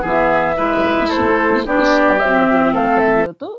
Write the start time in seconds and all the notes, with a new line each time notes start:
0.00 E3 B3 G#4 E5
0.56 G#3 E4 B4
1.08 A3 A4 C5
1.65 B3 D4 G4 D5
2.18 C4 E5
2.72 A3 A4 F5
2.99 E5